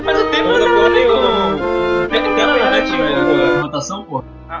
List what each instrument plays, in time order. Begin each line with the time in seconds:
0.00 bassoon D#3, viola D#4, saxophone G4, oboe D#5
0.28 saxophone A4
0.52 bassoon A#3, viola F4, saxophone A#4, oboe D5
1.06 bassoon A3, viola G4, oboe E5
1.31 bassoon G3
1.56 bassoon A3, viola F4, saxophone C5, oboe F5
2.08 bassoon B3, viola D4, saxophone D5, oboe G5
2.61 bassoon C4, viola D#4
2.87 saxophone C5
3.13 bassoon D4, viola F4, oboe F5
3.37 saxophone B4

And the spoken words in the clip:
Mas o tempo Não muda ver porra com. O tempo Tempo ver relativo, né, porra. a rotação, porra.